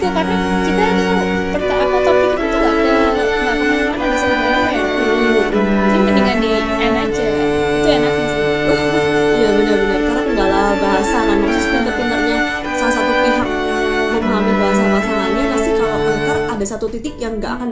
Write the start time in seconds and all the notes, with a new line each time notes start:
0.00 F#3 C#4 A#4 F#5
1.58 B3 F#4 B4 D5
2.36 C#4 E4 A4 E5
3.13 D4 F#5
3.95 B3 B4 G5
4.73 A3 F#4 F#5
5.52 G3 B4 E5
6.33 A3 C#4 A4
7.09 D3 D4 F#5
9.48 D4
10.26 C#4 E4 A5
10.68 D4
11.05 E4
11.46 G5
11.84 D4 F#5
12.63 B3 B4 G5
13.43 A3 F#4 F#5
14.19 G3 B4 E5
15.01 A3 C#4 A4
15.79 D3 A3 F#5